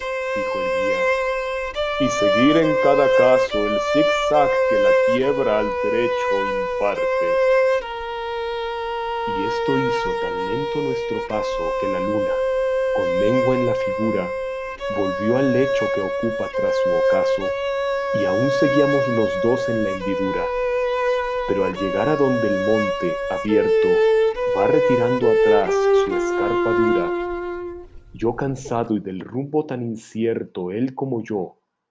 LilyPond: \new Staff \with { instrumentName = "violin" } { \time 4/4 \tempo 4 = 69 c''2 d''4 c''4 | d''4 c''4 b'2 | c''4 ais'2.~ | ais'4 c''2.~ |
c''4 cis''2 c''4 | cis''2. b'4~ | b'4 cis''2 a'4 | b'4 a'8 g'8 f'2 | }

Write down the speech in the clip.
dijo el guía, y seguir en cada caso el zigzag que la quiebra al derecho imparte. Y esto hizo tan lento nuestro paso que la luna, con mengua en la figura, volvió al lecho que ocupa tras su ocaso, y aún seguíamos los dos en la hendidura. Pero al llegar a donde el monte, abierto, va retirando atrás su escarpa dura, yo cansado y del rumbo tan incierto, él como yo,